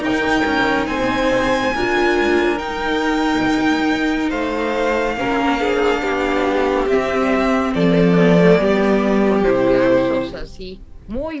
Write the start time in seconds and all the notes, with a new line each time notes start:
0.00 D#4 A#4 G5
0.45 C#4
0.86 C4 C5 G#5
1.74 D4 F4 A#4
2.57 D#4 G5
4.29 A3 C5 F5
5.17 A#3 C#4 A#4
5.59 D4 G#4
6.01 B3 G4
6.86 C4 E5
7.74 F3 A4 D5
8.17 B3
8.37 A3
8.58 G3 B3 G4
9.43 C3 E4 C5